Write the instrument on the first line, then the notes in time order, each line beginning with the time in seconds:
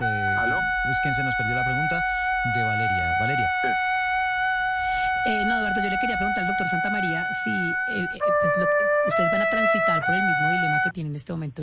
trumpet
0.00 F#5
8.20 D5
9.10 E5
10.01 F#5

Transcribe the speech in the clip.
Eh, ¿Aló? Es quien se nos perdió la pregunta de Valeria. Valeria. Sí. Eh, no, Eduardo, yo le quería preguntar al doctor Santa María si eh, eh, pues lo que, ustedes van a transitar por el mismo dilema que tiene en este momento